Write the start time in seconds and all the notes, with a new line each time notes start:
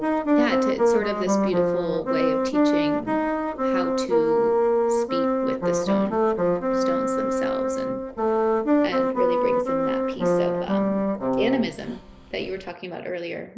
0.00 D#4
0.25 D4
0.48 C4
0.78 A#3
1.00 G#3
1.25 G3
1.50 F3
2.05 C4
2.51 D4
3.06 D#4
3.57 C4
4.09 A#3
5.08 C4
5.61 F3
5.85 G3
6.09 A3
6.37 F3
6.60 C4
8.16 A3
8.64 D4
8.91 C4
9.13 B3
9.64 C4
10.19 F3
10.67 G3
11.19 C3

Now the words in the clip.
Yeah, to, it's sort of this beautiful way of teaching how to speak with the stone stones themselves and and really brings in that piece of um, animism that you were talking about earlier